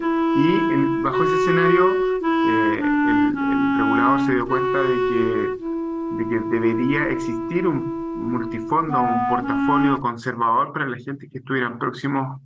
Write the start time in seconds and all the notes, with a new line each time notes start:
0.00 E4
1.10 F#4
2.20 E4
2.78 D4
3.32 C#4
4.46 F#4
5.56 E4
8.87 B3
9.41 C#4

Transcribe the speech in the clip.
y bajo ese escenario eh, el, regulador se dio cuenta de que, de que debería existir un multifondo, un portafolio conservador para la gente que estuvieran próximos